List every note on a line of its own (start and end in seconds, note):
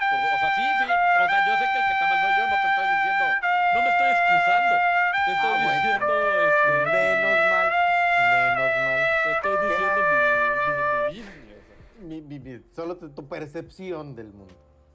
0.00 0.86 G5
0.88 1.28 F5
1.28 3.42 G5
3.42 5.13 F5
5.13 5.98 G5
6.00 6.85 D5
6.85 7.70 E5
7.70 8.55 F5
8.55 9.41 E5
9.42 11.14 D5